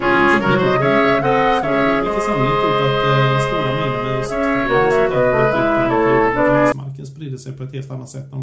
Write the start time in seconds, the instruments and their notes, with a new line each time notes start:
0.00 bassoon C#4, clarinet F4, oboe G#4, flute C#5
0.40 bassoon F#3, clarinet F#4, oboe A#4
0.57 oboe C5, flute D#5
0.78 bassoon C#4, clarinet G#4, oboe C#5, flute E5
1.21 bassoon C4, clarinet A4, oboe D#5, flute F#5
1.62 bassoon C#4, clarinet G#4, oboe C#5, flute E5
2.04 bassoon G#3, oboe C5, flute D#5
4.27 bassoon C#4, oboe C#5, flute E5
4.65 bassoon A#3, clarinet F#4
4.71 flute F#5
4.90 flute E5
5.09 bassoon B3, oboe B4, flute D#5
5.31 bassoon A3
5.50 bassoon G#3, clarinet E4, flute E5
5.89 bassoon A3, oboe A4, flute C#5
6.32 bassoon B3, clarinet D4, flute D5
6.54 oboe G#4